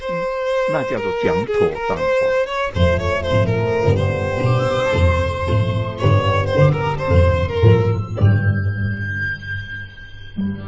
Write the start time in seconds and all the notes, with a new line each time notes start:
0.00 C5
0.96 A#4
1.47 G#4
1.74 A#4
1.96 C5
2.46 C#5
2.74 C5
2.99 C#5
3.22 C5
3.46 A#4
3.96 C5
5.98 C#5
6.46 C5
6.72 A#4
6.97 C5
7.48 A#4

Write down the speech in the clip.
嗯，那叫做讲妥当话。